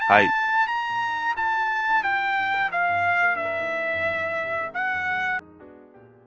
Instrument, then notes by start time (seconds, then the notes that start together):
trumpet
0.00 A5
0.67 A#5
1.36 A5
2.03 G5
2.71 F5
3.36 E5
4.74 F#5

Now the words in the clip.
はい。